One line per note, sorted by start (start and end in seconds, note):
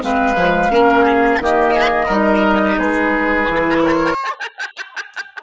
0.00 0.35 G#3
0.00 0.34 C4
0.00 0.72 B4
0.00 1.40 F5
0.35 0.70 F3
0.35 0.71 G#3
0.70 1.39 A#3
0.70 1.40 C#4
0.70 1.05 A#4
1.05 1.39 G#4
1.39 2.08 D#3
1.39 2.09 A#3
1.39 1.74 G4
1.39 2.78 D#5
1.74 2.06 G#4
2.06 2.77 G3
2.06 3.47 D#4
2.06 2.75 A#4
2.78 3.47 G#3
2.78 3.81 G#4
2.78 3.81 B4
3.47 4.15 E3
3.47 4.15 E4
3.81 4.15 A#4
3.81 4.15 C#5